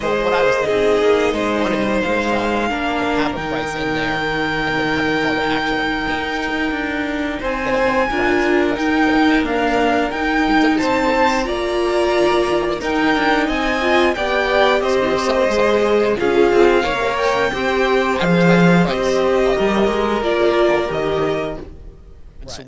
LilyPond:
<<
  \new Staff \with { instrumentName = "violin" } { \time 4/4 \tempo 4 = 89 dis''2. f''4~ | f''4 g''2.~ | g''2. gis''4~ | gis''4 g''4 f''4 g''4 |
a''4 ais''2 g''4 | gis''4 g''4 dis''2 | f''4. g''4. f''4 | dis''2 d''4 dis''4 | }
  \new Staff \with { instrumentName = "violin" } { \time 4/4 c''4 gis'4 c''2 | ais'1~ | ais'2. c''4 | ais'1 |
c''4 d''2 ais'4 | dis''4 d''4 c''2 | gis'4 cis''4 c''2~ | c''4 ais'2. | }
  \new Staff \with { instrumentName = "viola" } { \time 4/4 gis'4 dis'2. | d'4 dis'2.~ | dis'1 | f'4 dis'4 ais4 dis'4~ |
dis'4 f'2 dis'4~ | dis'8 f'8 g'2 gis'4 | f'4 ais'4 g'4 gis'4 | g'2 f'4 g'4 | }
  \new Staff \with { instrumentName = "cello" } { \time 4/4 gis8 ais8 c'8 ais8 gis8 g8 gis4 | ais4 dis2.~ | dis4 dis'4 d'4 c'4 | d'4 dis'4 d'4 dis'4 |
c'4 ais2 dis'8 d'8 | c'4 b4 c'4 gis4 | cis'8 c'8 ais4 c'4 f4 | c'4 g8 gis8 ais4 dis4 | }
>>